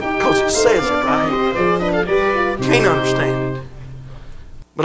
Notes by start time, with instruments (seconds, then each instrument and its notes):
0.00 tuba D#4, horn D#4, viola G4, oboe G5
0.53 tuba A3, viola C5, oboe F5
0.77 tuba B3, horn D4, viola D5
1.02 tuba C4, horn D#4, oboe D#5
1.29 horn G4, viola C5
1.54 tuba F3, horn G#4, oboe D5
1.78 horn D4, viola B4, oboe D#5
1.92 viola A4, oboe F5
2.06 tuba G3, horn G4, viola B4, oboe D5
2.34 horn F4
2.55 tuba C3, horn D#4, viola G4, oboe C5